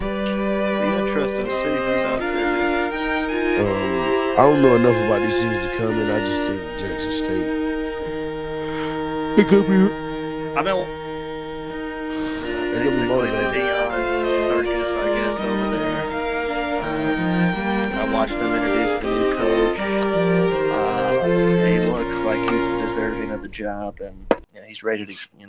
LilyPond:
<<
  \new Staff \with { instrumentName = "violin" } { \time 4/4 \tempo 4 = 82 d''2 dis''4 f''4 | g''8 gis''8 ais''4 gis''2 | ais''4 g''2.~ | g''1~ |
g''4 ais''4 g''4 f''8 dis''8 | d''4 dis''4 f''4 g''4~ | g''4 f''4 dis''4 d''4 | c''2 ais'2 | }
  \new Staff \with { instrumentName = "violin" } { \time 4/4 b'2 c''4 ais'4~ | ais'4 c''2. | ais'1~ | ais'1~ |
ais'2 dis''8 d''8 c''4 | ais'1~ | ais'4 f'8 g'16 gis'16 g'8 a'8 ais'4~ | ais'4 a'4 f'2 | }
  \new Staff \with { instrumentName = "viola" } { \time 4/4 g'2. f'4 | dis'8 f'8 g'4 f'2~ | f'4 dis'2.~ | dis'1~ |
dis'4 f'4 g'4 f'4~ | f'4 dis'4. d'8 dis'4 | ais8 c'8 d'4 dis'8 f'8 g'4~ | g'4 f'8 dis'8 cis'2 | }
  \new Staff \with { instrumentName = "cello" } { \time 4/4 g2 c'4 d'4 | dis'4 e'4 f'2 | d'4 dis'2 dis4~ | dis1 |
dis'4 d'4 c'8 ais8 a4 | ais8 gis8 g8 dis8 ais4 dis8 f8 | g8 gis8 ais4 c'4 g8 f8 | dis8 c8 f4 ais,2 | }
>>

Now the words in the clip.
I'd be interesting to see who's out there, dude. Um, I don't know enough about these teams to come in. I just think Jackson State. It could be. I mean, uh, They're gonna be motivated. The Deion circus, I guess, over there. Um, I watched them introduce the new coach. Uh, he looks like he's deserving of the job, and you know, he's ready to, you